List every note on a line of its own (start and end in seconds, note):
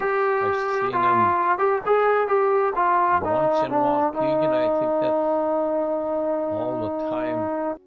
0.00 0.92 G4
0.92 1.58 F4
1.58 1.81 G4
1.85 2.27 G#4
2.27 2.73 G4
2.75 3.21 F4
3.24 3.69 D#4
3.69 4.13 D4
4.13 7.77 D#4